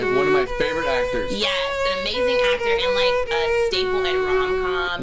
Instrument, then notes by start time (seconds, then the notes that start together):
violin
0.01 F#4
0.46 B4
1.40 C#5
2.13 B4
2.58 A#4
2.79 B4
3.26 A#4
3.71 F#4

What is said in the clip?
who- One of my favorite actors. Yes, an amazing actor and like a staple in rom com.